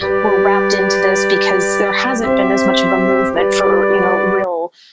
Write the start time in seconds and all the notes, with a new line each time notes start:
0.00 G3 G4 B4 D5
2.22 C4 C5 E5
3.34 G3 B4 D5
3.90 F#4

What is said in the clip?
were wrapped into this because there hasn't been as much of a movement for, you know, real